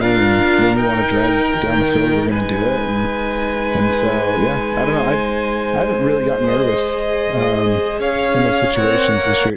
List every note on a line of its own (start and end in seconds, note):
0.00 0.76 D4
0.00 0.77 F4
0.00 2.28 A#4
0.00 0.76 F5
0.76 1.52 D#4
0.76 6.43 D#4
0.76 2.28 G5
1.54 2.30 D#3
2.30 7.99 G#3
2.30 4.96 B4
2.30 6.47 G#5
4.96 8.00 C5
6.43 8.71 G#4
6.43 7.98 D#5
7.99 8.75 C#4
7.99 9.50 C#5
7.99 8.76 F5
8.74 9.12 C4
8.74 9.50 A#4
8.74 9.50 F#5
9.12 9.50 A#3